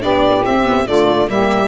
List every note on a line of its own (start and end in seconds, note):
0.00 0.44 B3
0.00 0.42 D4
0.00 0.86 G4
0.00 0.44 D5
0.44 0.86 C4
0.44 0.63 C4
0.44 0.87 E5
0.63 0.84 B3
0.86 1.28 D3
0.86 1.29 A3
0.86 1.29 F4
0.86 1.29 D5
1.28 1.67 G3
1.28 1.67 A#3
1.28 1.67 G4
1.28 1.67 E5